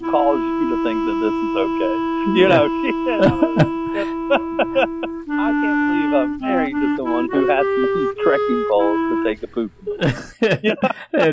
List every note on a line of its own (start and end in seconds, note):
0.00 5.24 E4
5.26 6.39 D4
6.39 6.68 C4
6.69 6.98 D4
7.02 7.27 E4
7.27 7.55 F#4
7.55 8.14 G4
8.15 8.73 G#4
8.75 9.33 E4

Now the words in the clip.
cause you to think that this is okay? You know, she. I can't believe I'm married to someone who has to use trekking poles to take a poop. know?